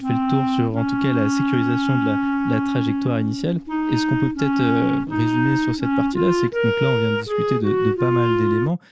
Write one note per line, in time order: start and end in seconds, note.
0.00 0.71 C4
0.71 3.60 C#4
3.66 4.34 D#4
4.34 5.06 C#4
5.07 5.77 D#4
5.77 6.13 C#4
6.13 6.49 F4
6.52 7.24 A#4
7.26 7.61 G#4
7.61 7.96 F#4
7.96 8.68 F4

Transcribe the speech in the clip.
fait le tour sur en tout cas la sécurisation de la, la trajectoire initiale. Et ce qu'on peut peut-être euh, résumer sur cette partie-là, c'est que donc là, on vient de discuter de, pas mal d'éléments,